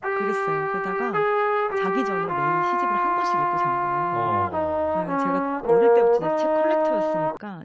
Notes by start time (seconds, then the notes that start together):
0.03 G4
1.13 G#4
1.70 G4
2.28 F4
4.52 D#4
5.07 C#4
5.65 A#3
6.21 D#4